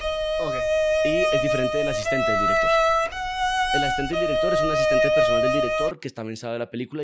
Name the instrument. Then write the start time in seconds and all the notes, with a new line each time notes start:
violin
0.00 D#5
2.05 E5
3.11 F#5
4.12 D#5